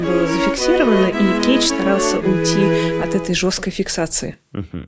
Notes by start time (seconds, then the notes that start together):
0.00 C#4 E4 G#4 C#5
0.26 A#4
0.57 B3 F#4 B4 D#5
0.81 A3
1.10 G#3 B3 E4 E5
1.39 D#5
1.67 A3 C#4 C#5
1.92 D4 F#4
2.21 E3 E4 G#4 B4